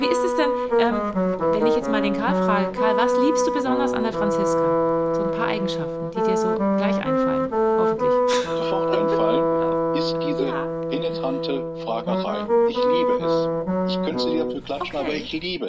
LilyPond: \new Staff \with { instrumentName = "bassoon" } { \time 4/4 \tempo 4 = 132 b4. ais8 gis8 fis8 e8 dis8 | cis4 fis4 b2 | b,4 e2.~ | e4. a4 g4 c'8~ |
c'8 a4 b4 e4.~ | e1~ | e2~ e8 fis8 gis8 ais8 | b4 e4 fis4 b,4 | }